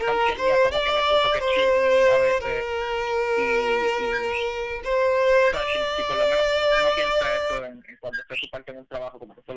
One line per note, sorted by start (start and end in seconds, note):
0.00 0.34 A#4
0.37 0.71 C5
0.71 1.39 D5
1.39 2.40 C5
2.40 4.81 A#4
4.84 5.53 C5
5.53 7.60 D5